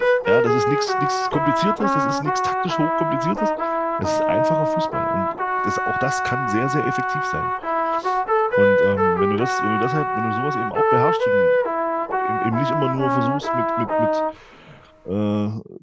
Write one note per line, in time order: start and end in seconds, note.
0.00 0.21 B4
0.24 0.46 A#4
0.46 0.87 G#4
0.87 1.32 F#4
1.34 1.78 E4
1.80 2.25 C#4
2.25 2.68 F#4
2.68 3.35 E4
3.36 3.58 D#4
3.58 4.03 E4
4.03 4.92 D#4
4.92 5.36 E4
5.38 7.62 F#4
7.62 8.04 E4
8.04 8.26 F#4
8.27 8.50 A4
8.51 8.96 B4
8.97 9.16 A4
9.16 9.38 G4
9.39 10.73 F#4
10.75 11.19 A4
11.20 11.64 B4
11.64 12.09 E4
12.11 12.53 F#4
12.53 12.97 E4
12.97 13.42 C#4
13.43 13.87 E4
13.89 14.34 D#4